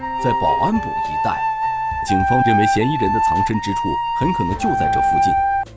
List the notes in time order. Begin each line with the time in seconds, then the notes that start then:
0.00 A#5
0.72 A5
2.07 G5
2.79 A5
3.51 A#5
4.58 G5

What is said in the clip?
在保安部一带。警方认为嫌疑人的藏身之处很可能就在这附近。